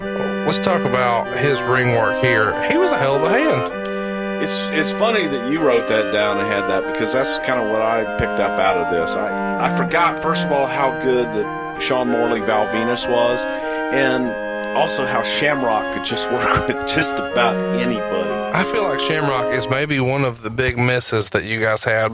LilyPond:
<<
  \new Staff \with { instrumentName = "clarinet" } { \time 4/4 \tempo 4 = 97 d''2 g''2~ | g''8 f''8 dis''4 d''2~ | d''4 dis''4 f''4 g''4~ | g''4 f''2. |
g''2.~ g''8 f''8 | g''4 gis''4 g''4 gis''4~ | gis''2 fis''4 f''4 | dis''2 cis''4 dis''4 | }
  \new Staff \with { instrumentName = "clarinet" } { \time 4/4 b'2 d''4 c''4 | d''4 g'8 a'8 b'2~ | b'4 c''4 ais'2 | c''2 ais'2~ |
ais'2.~ ais'8 c''8 | d''4 c''4 ais'4 c''4~ | c''4 cis''4 dis''4 cis''4~ | cis''4 c''4 gis'2 | }
  \new Staff \with { instrumentName = "trombone" } { \time 4/4 g'2~ g'8 f'8 dis'4 | d'4 dis'8 f'8 g'2~ | g'2 f'4 dis'4~ | dis'2 d'8 c'8 d'4 |
dis'2~ dis'8 f'8 g'8 gis'8 | g'8 f'8 dis'2.~ | dis'4 f'4 gis'2 | ais'4 gis'8 fis'8 f'4 dis'4 | }
  \new Staff \with { instrumentName = "cello" } { \time 4/4 g2 b,4 c'4 | b4 c'4 g2~ | g4 c'8 d'8 dis'8 d'8 dis'8 d'8 | c'8 ais8 gis4 ais8 gis8 g8 f8 |
dis8 f8 dis2 dis'4 | b4 c'8 cis'8 dis'4 gis4~ | gis4 cis'4 c'4 cis'4 | fis4 gis4 cis'4 c'4 | }
>>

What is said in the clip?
Let's talk about his ring work here. He was a hell of a hand. It's it's funny that you wrote that down and had that because that's kind of what I picked up out of this. I I forgot first of all how good that Sean Morley Val Venis was, and also how Shamrock could just work with just about anybody. I feel like Shamrock is maybe one of the big misses that you guys had